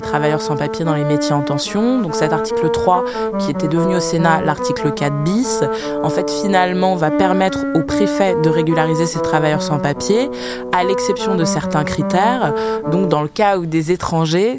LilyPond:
\new Staff \with { instrumentName = "bassoon" } { \time 4/4 \tempo 4 = 145 a2 d'2 | gis4 a4 ais4 b8 a8 | g8 fis8 e4 fis4 b8 a8 | gis4 a4 d2~ |
d4 d'4 cis'4 d'4 | ais4 b4 e4 fis4 | b,2 b4 a8 g8 | fis4 g4 a4 d4 | }